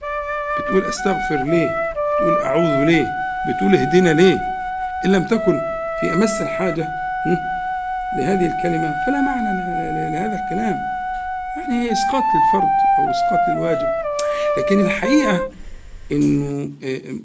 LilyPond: \new Staff \with { instrumentName = "flute" } { \time 4/4 \tempo 4 = 124 d''2 fis''4 e''4 | d''4 e''4 fis''2~ | fis''2. e''4~ | e''2 fis''2~ |
fis''1~ | fis''1~ | fis''8 g''8 a''4 g''4 f''4 | e''4 d''2 c''4 | }